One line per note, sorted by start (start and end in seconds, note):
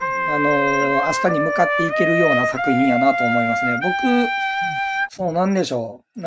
0.00 1.26 C5
1.27 1.89 D5
1.89 2.52 D#5
2.56 3.80 F5
3.80 5.07 G5